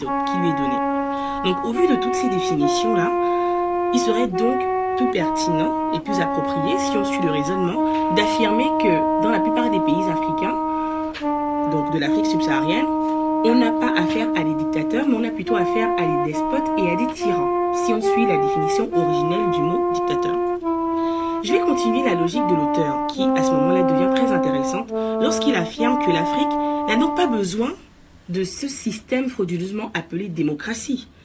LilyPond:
\new Staff \with { instrumentName = "saxophone" } { \time 4/4 \tempo 4 = 70 cis'2 fis'4 f'4~ | f'4 fis'4 dis'4 cis'4~ | cis'4 dis'2.~ | dis'4 d'4 dis'2~ |
dis'2 f'4 dis'4 | f'4 g'4 f'2 | e'4 f'4 d'4 c'4~ | c'4 a4 d'2 | }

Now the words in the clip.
qui lui est donnée. Donc au vu de toutes ces définitions-là, il serait donc plus pertinent et plus approprié, si on suit le raisonnement, d'affirmer que dans la plupart des pays africains, donc de l'Afrique subsaharienne, on n'a pas affaire à des dictateurs, mais on a plutôt affaire à des despotes et à des tyrans, si on suit la définition originelle du mot dictateur. Je vais continuer la logique de l'auteur, qui à ce moment-là devient très intéressante, lorsqu'il affirme que l'Afrique n'a donc pas besoin de ce système frauduleusement appelé démocratie.